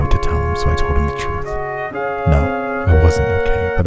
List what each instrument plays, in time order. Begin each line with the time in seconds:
0.00 tuba C#3, trombone F4, horn G#4, trumpet C#5
1.44 trombone F#4, trumpet D#5
1.90 tuba C#4, trombone G#4, horn C#5, trumpet F5
2.38 tuba C4
2.87 tuba A#3, trombone A#4, trumpet F#5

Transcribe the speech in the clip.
what to tell him, so I told him the truth. No, I wasn't okay, but